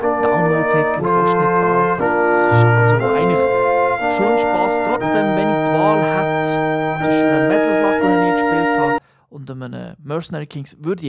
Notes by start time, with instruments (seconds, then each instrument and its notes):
0.00 tuba A#3, trombone D4, horn A#4, trumpet D5
0.51 trombone D#4
0.98 tuba F3, trombone F4, horn A4
1.04 trumpet C5
1.98 tuba A#3, trombone D4, horn F4, trumpet A#4
2.50 tuba A#2
2.74 horn A#4
2.99 tuba A3, trombone C4, horn C5, trumpet F5
3.50 trombone F4
3.98 tuba A#3, trombone D4, horn A#4
4.99 tuba D#3, trombone D#4, trumpet G5
7.00 tuba D#4, trombone A#4, horn D#5
7.50 trumpet G#5
7.99 tuba D4, horn F5, trumpet A#5